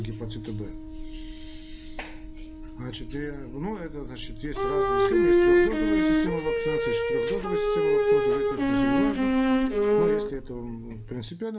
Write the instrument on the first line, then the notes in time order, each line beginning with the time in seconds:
viola
0.00 D#4
4.56 G4
5.11 F4
5.72 D#4
6.26 A#4
7.43 G#4
8.57 C#4
9.15 C4
9.70 G#3